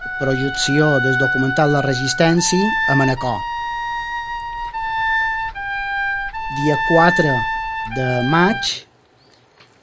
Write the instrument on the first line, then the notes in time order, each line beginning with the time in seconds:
oboe
0.00 F#5
2.36 A5
3.16 A#5
4.73 A5
5.54 G5
6.33 A5
7.90 G5